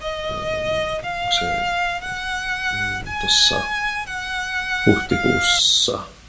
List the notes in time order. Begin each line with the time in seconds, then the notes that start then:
0.00 D#5
1.02 F5
2.01 F#5
3.06 G#5
4.06 F#5
5.09 F5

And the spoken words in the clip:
ähm, se mm, tuossa huhtikuussa,